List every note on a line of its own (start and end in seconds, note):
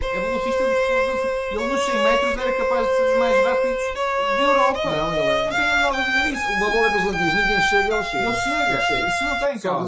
0.01 1.58 C5
1.58 2.36 C#5
2.39 3.95 C5
3.95 4.74 C#5
4.74 5.50 D#5
5.50 5.90 F5
5.92 6.32 G5
6.34 7.12 G#5
7.12 7.90 G5
7.90 9.46 F5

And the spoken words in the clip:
É velocista de, de, Ele nos 100 metros era capaz de ser dos mais rápidos da Europa. Não, ele é... não tenho a menor dúvida disso. Uma bola que a gente diz, ninguém chega, ele chega. Ele chega. Ele chega. Isso não tem Só causa.